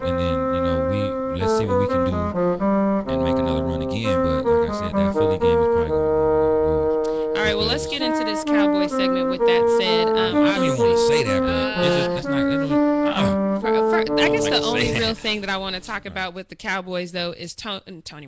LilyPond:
\new Staff \with { instrumentName = "bassoon" } { \time 4/4 \tempo 4 = 128 c'2. a8 b8 | c'8 gis8 f8 g4 c4.~ | c8 c'4 ais8 gis8 g8 dis8 ais8~ | ais8 dis2.~ dis8~ |
dis4 dis'4 d'4 c'4 | ais4 a4 d'8 c'8 ais4 | c'4 f4 cis'4 d'4 | g4 a4 d2 | }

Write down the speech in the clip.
and then you know we let's see what we can do and make another run again. But like I said, that Philly game is probably going to be one we're going to lose. All right, well, let's get into this Cowboy segment. With that said, um, I don't even want to say that, but it's Uh, just that's not. That don't, ah. For, for, I, don't guess like the only that. real thing that I want to talk about with the Cowboys, though, is Tony, Tony